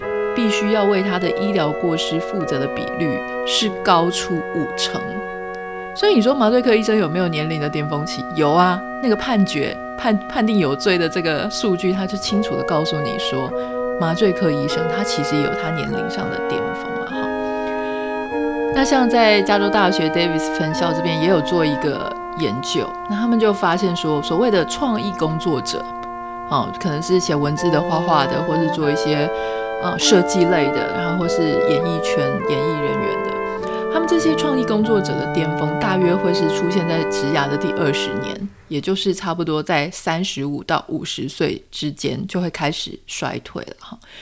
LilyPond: <<
  \new Staff \with { instrumentName = "trumpet" } { \time 4/4 \tempo 4 = 50 e''2 dis''4 cis''4~ | cis''4 dis''2.~ | dis''2~ dis''16 cis''4 dis''8.~ | dis''16 f''4 fis''4 gis''4.~ gis''16~ |
gis''16 g''4 a''4 ais''4.~ ais''16~ | ais''2. a''4 | g''4 f''4 e''8 d''8 c''4 | d''4 fis''4 b'2 | }
  \new Staff \with { instrumentName = "horn" } { \time 4/4 b'4 cis''4. b'8 ais'4~ | ais'4 b'2.~ | b'2~ b'16 cis''4 b'8.~ | b'4~ b'16 ais'4 gis'4 ais'8.~ |
ais'4~ ais'16 c''4 d''4.~ d''16~ | d''2. c''4 | cis''4 a'4 b'4 a'4~ | a'2 g'2 | }
  \new Staff \with { instrumentName = "trombone" } { \time 4/4 gis'4 fis'2.~ | fis'1~ | fis'1~ | fis'16 gis'4 cis'4 dis'4 ais8.~ |
ais16 dis'2 f'4.~ f'16~ | f'2.~ f'8 e'16 d'16 | e'4 d'4 b4 e'4 | a4 d'2. | }
  \new Staff \with { instrumentName = "tuba" } { \time 4/4 gis4 ais4 b4 fis4~ | fis4 b2.~ | b2~ b16 ais4 b8.~ | b16 ais8 gis8 ais4 c'4 d'8.~ |
d'16 dis'4 c'4 ais4.~ ais16~ | ais2. f4 | a4 d'4 gis4 a8 g8 | fis8 e8 d4 g2 | }
>>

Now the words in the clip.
必须要为他的医疗过失负责的比率是高出五成。所以你说麻醉科医生有没有年龄的巅峰期？有啊，那个判决判判定有罪的这个数据，他就清楚地告诉你说。麻醉科医生，他其实也有他年龄上的巅峰啊！哈，那像在加州大学 Davis 分校这边也有做一个研究，那他们就发现说，所谓的创意工作者，哦，可能是写文字的、画画的，或是做一些呃设计类的，然后或是演艺圈演艺人员的。他们这些创意工作者的巅峰，大约会是出现在职涯的第二十年，也就是差不多在三十五到五十岁之间就会开始衰退了哈。